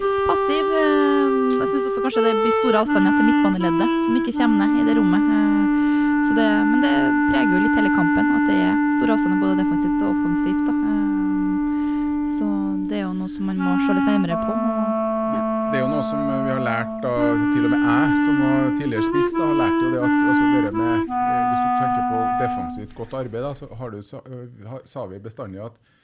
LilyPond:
\new Staff \with { instrumentName = "clarinet" } { \time 4/4 \tempo 4 = 84 g'2. a'4 | d'4 e'4 d'2~ | d'1~ | d'1~ |
d'2. cis'4 | a1 | d'2~ d'8 e'16 f'16 e'4 | d'4 e'8 b2~ b8 | }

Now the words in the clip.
passiv. Jeg syns også kanskje det blir store avstander til midtbaneleddet, som ikke kommer ned i det rommet. Det, men det preger jo litt hele kampen, at det er store avstander både defensivt og offensivt. Da. Så det er jo noe som man må se litt nærmere på. Og. Det er jo noe som vi har lært, da, til og med jeg som var tidligere spiss, da, har lært jo det at altså, med, eh, Hvis du tenker på defensivt godt arbeid, da, så har du, sa, eh, sa vi bestandig at